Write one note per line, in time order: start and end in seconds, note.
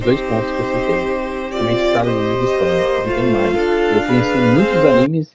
0.00 2.55 C4
0.00 1.53 D#4
0.00 2.06 G4
0.00 1.51 C5
1.51 2.03 F4
1.51 2.01 D5
2.03 3.05 G4
2.03 3.53 C5
2.03 3.05 D#5
2.56 3.05 A#3
3.05 3.55 A3
3.05 4.05 F4
3.05 5.06 F5
3.53 4.57 D4
3.53 4.04 A4
4.05 5.06 G#4
4.05 4.57 B4
4.57 5.06 C4
4.57 5.06 C5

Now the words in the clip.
dois pontos que eu citei. Principalmente sala de exibição, que não tem mais. Eu conheci muitos animes